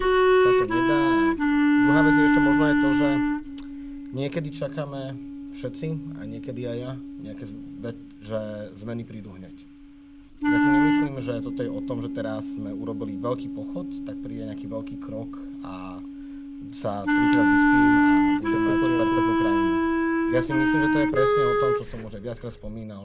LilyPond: \new Staff \with { instrumentName = "clarinet" } { \time 4/4 \tempo 4 = 88 fis'4 e'4 d'2~ | d'4 cis'2.~ | cis'1~ | cis'2.~ cis'16 d'8.~ |
d'16 cis'2.~ cis'8.~ | cis'1~ | cis'4 d'2 e'4~ | e'2 dis'4 gis'4 | }